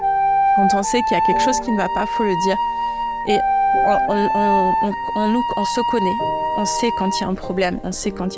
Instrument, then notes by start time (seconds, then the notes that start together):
flute
0.00 G5
0.82 A5
1.65 A#5
3.26 G5
4.07 A5
4.89 A#5